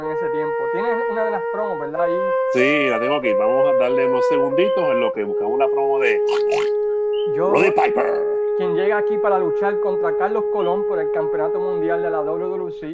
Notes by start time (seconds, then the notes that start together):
0.01 A#4
1.94 C5
2.57 D5
3.23 C5
3.87 B4
4.50 C5
5.15 G#4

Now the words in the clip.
en ese tiempo. Tienes una de las promos, ¿verdad? Ahí. Sí, la tengo aquí. Vamos a darle unos segunditos en lo que buscamos la promo de Roddy Piper. Quien llega aquí para luchar contra Carlos Colón por el Campeonato Mundial de la WWC.